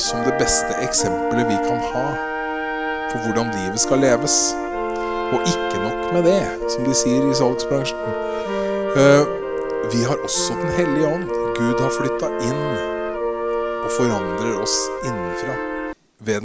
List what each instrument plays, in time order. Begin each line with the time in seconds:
0.00 bassoon D#3, clarinet A#3, oboe G4, flute D#5
0.94 bassoon A#3, clarinet D4, oboe A#4, flute F5
1.88 clarinet D#4, bassoon D#4, flute G5
3.75 bassoon D4, clarinet F4, flute F5
4.70 bassoon A3, oboe C5
6.58 bassoon A#3, oboe A#4, flute D5
7.53 flute D#5
7.99 bassoon A3
8.44 bassoon G3, clarinet G4, flute D5
8.96 bassoon F3
9.40 bassoon D#3, flute C5
10.32 bassoon F3, clarinet F4, oboe A4
11.27 bassoon A#3, oboe A#4, flute D5
12.20 bassoon A3, oboe C5, flute D#5
13.12 oboe A#4, flute D5
13.18 bassoon A#3
14.07 bassoon D#4, clarinet G4, flute C5
14.99 bassoon F4, clarinet F4, oboe A4
15.50 clarinet D#4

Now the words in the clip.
som det beste eksempelet vi kan ha for hvordan livet skal leves. Og ikke nok med det, som de sier i salgsbransjen. Eh, vi har også Den hellige ånd. Gud har flytta inn og forandrer oss innenfra ved